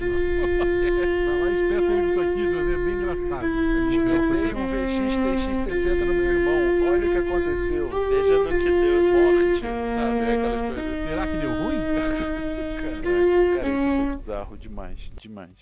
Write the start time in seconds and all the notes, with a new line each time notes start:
0.00 F4
3.40 E4
4.53 C4
5.69 F4
7.91 G4
8.48 F4
9.61 A#3
10.76 D#4
13.03 F4
13.62 C#4